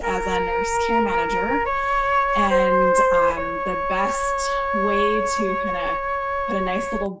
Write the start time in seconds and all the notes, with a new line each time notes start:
0.02 A#4
1.65 C#5
2.49 C5
3.36 C#5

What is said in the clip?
as a nurse care manager. And um, the best way to kind of put a nice little